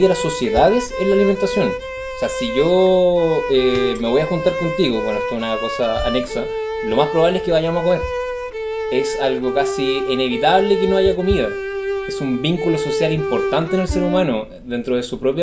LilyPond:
\new Staff \with { instrumentName = "violin" } { \time 4/4 \tempo 4 = 134 b'4 a'8 b'8 c''4 b'4 | c''2. b'4 | g'4 c''2 b'4 | cis''4 d''4 a'2~ |
a'4 b'2 a'4~ | a'4 g'2 a'4~ | a'4 g'2. | a'4. g'4 fis'8 d'4 | }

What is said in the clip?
de las sociedades es la alimentación. O sea, si yo eh, me voy a juntar contigo, bueno, esto es una cosa anexa, lo más probable es que vayamos a comer. Es algo casi inevitable que no haya comida es un vínculo social importante en el ser humano dentro de su propia